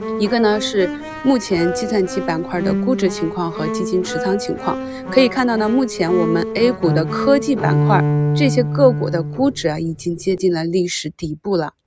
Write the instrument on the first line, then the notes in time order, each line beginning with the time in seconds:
double bass
0.00 A3
0.28 A#3
0.50 C4
0.79 D4
0.99 D#4
1.56 B3
2.05 C4
2.55 G3
3.05 G#3
3.55 A3
4.07 B3
4.57 C4
5.05 F#3
5.56 G#3
6.08 A3
6.60 F#3
6.83 D3
7.08 A3
7.60 D3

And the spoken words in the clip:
一个呢是目前计算机板块的估值情况和基金持仓情况。可以看到呢，目前我们 A 股的科技板块这些个股的估值啊，已经接近了历史底部了。